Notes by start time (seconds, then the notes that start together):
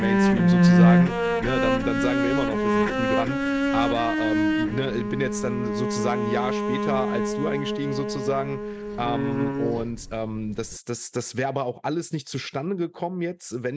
0.00 G3
0.37 F3
1.06 A#3
1.46 C4
1.80 C#4
2.52 G#3
2.89 C4
3.27 C#4
3.95 D#4
4.69 G#3
9.02 C#3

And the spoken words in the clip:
Mainstream sozusagen, ne, dann, dann sagen wir immer noch, wir sind früh dran. Aber ähm, ne, bin jetzt dann sozusagen ein Jahr später als du eingestiegen sozusagen ähm, und ähm, das, das, das wäre aber auch alles nicht zustande gekommen jetzt, wenn